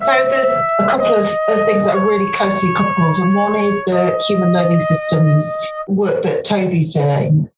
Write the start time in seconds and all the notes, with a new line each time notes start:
0.00 E5
0.98 D#5
1.93 C#5
3.91 D#5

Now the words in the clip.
So there's a couple of, of things that are really closely coupled. And one is the human learning systems work that Toby's doing.